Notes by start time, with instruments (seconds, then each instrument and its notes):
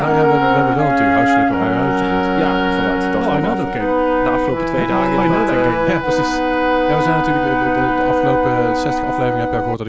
0.00 bassoon A#3, clarinet C#4, oboe A#4, flute F#5
0.39 bassoon C4
0.76 bassoon C#4, oboe G#4, flute F5
1.51 oboe A#4, flute F#5
1.57 bassoon F#3
3.76 bassoon B3, clarinet D#4, oboe B4
4.50 bassoon E3, clarinet E4, flute G#5
4.89 bassoon F#3
5.26 bassoon G#3
5.65 bassoon E3
6.00 bassoon B3, clarinet D#4, flute F#5